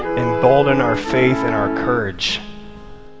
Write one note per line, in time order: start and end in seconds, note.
0.00 1.04 E3
0.00 0.55 E4
0.00 1.02 G#4
0.00 1.03 B4
0.55 1.04 D4
1.03 2.07 A2
1.03 2.06 C#4
1.03 2.07 E4
1.03 2.05 A4